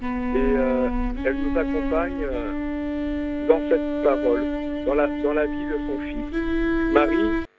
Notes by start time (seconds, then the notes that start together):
0.00 B3
1.15 C#4
2.31 D4
6.32 E4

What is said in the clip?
Et euh, elle nous accompagne euh, dans cette parole, dans la, dans la vie de son Fils. Marie,